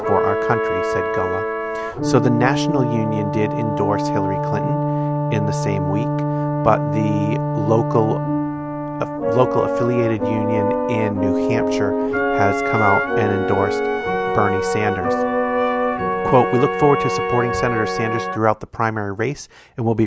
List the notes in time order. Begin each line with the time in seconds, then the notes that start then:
0.00 A3 E4 A4 C#5
1.96 D3 D4 F#5
8.23 D4
9.18 A#3 C#4 C#5
10.18 B3 D4 B4
11.14 C4 D#4 G#4
12.10 C#4 F5
13.07 A#3 F#4 F#5
13.55 G#4
14.01 F#3 F#4 A#4
14.99 B3 B4 D5
15.97 F#3 A#4 C#5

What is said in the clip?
for our country, said Gulla. So the National Union did endorse Hillary Clinton in the same week, but the local uh, local affiliated union in New Hampshire has come out and endorsed Bernie Sanders. Quote, We look forward to supporting Senator Sanders throughout the primary race and will be